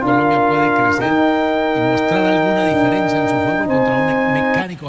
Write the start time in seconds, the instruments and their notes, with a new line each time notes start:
0.00 tuba D4, trombone F4, horn A#4
0.07 trumpet F5
1.00 trombone D#4, tuba D#4, trumpet G5
2.71 tuba D4
3.66 tuba C4, horn C5, trumpet G#5